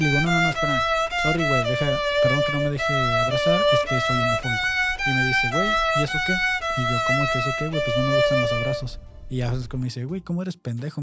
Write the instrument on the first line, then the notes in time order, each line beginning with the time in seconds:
violin
0.00 G5
0.26 F5
0.55 E5
1.10 F5
1.38 E5
1.64 D5
2.78 E5
3.31 D5
3.86 E5
4.42 F#5
4.98 G5
5.51 E5
6.07 F#5
6.61 E5
7.72 D5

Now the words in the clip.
Le digo, no, no, no, espérame. Sorry, güey, deja, perdón que no me deje abrazar, es que soy homofóbico. Y me dice, güey, ¿y eso qué? Y yo, ¿cómo que eso qué, güey? Pues no me gustan los abrazos. Y ya es como me dice, güey, ¿cómo eres pendejo?